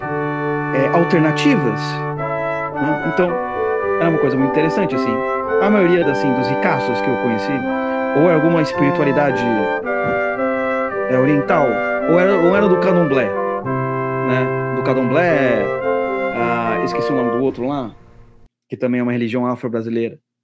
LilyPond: <<
  \new Staff \with { instrumentName = "trumpet" } { \time 4/4 \tempo 4 = 110 d''1 | e''4 fis''4 d''2~ | d''4 e''4 fis''4 g''4~ | g''1 |
a''4 g''4 f''4 e''4 | d''4 f''4 e''4 d''4~ | d''4 c''2. | e''4 f''4. dis''8 d''4 | }
  \new Staff \with { instrumentName = "horn" } { \time 4/4 a'1~ | a'2 b'2 | g'2 a'4 b'4~ | b'2 c''2~ |
c''4 b'8 c''8 d''4 c''4 | b'4 d''4. c''4. | b'4 g'2. | c''2 ais'8 a'8 ais'4 | }
  \new Staff \with { instrumentName = "trombone" } { \time 4/4 fis'1 | e'4 d'8 e'8 fis'4 g'4 | d'4 c'2 d'4~ | d'2 e'2 |
f'8 e'8 d'4 g'2~ | g'2~ g'8 a'16 ais'16 a'4 | g'8 f'8 e'2. | g'4 c'4 f'2 | }
  \new Staff \with { instrumentName = "tuba" } { \time 4/4 d1 | cis'4 d'8 cis'8 b8 a8 g8 a8 | b4 c'4 a4 g4~ | g2 c'2 |
f4 g8 a8 b4 c'4 | g4 b4 c'4 f4 | g4 c2. | c'8 ais8 a8 g8 f4 ais4 | }
>>